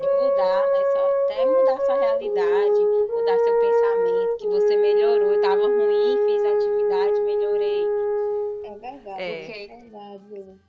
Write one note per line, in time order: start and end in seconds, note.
0.00 1.32 C#5
1.35 1.76 C5
1.76 2.20 C#5
2.21 3.08 G#4
3.08 4.40 A#4
4.40 8.82 G#4